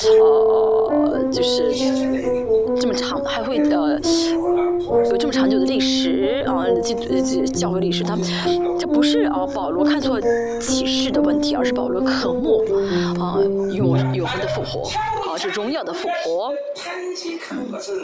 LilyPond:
\new Staff \with { instrumentName = "tuba" } { \time 4/4 \tempo 4 = 135 a2 d'8 c'8 b4 | c'4 b8 a8 b4 cis'4 | d'4 e'4 f'4 ais4 | c'2 cis'8 c'8 ais4 |
c'4 f2 f'4 | d'4 cis'4 d'8 c'8 ais4 | c'4 d'4 b4 c'8 b8 | a8 g8 f4 g4 c4 | }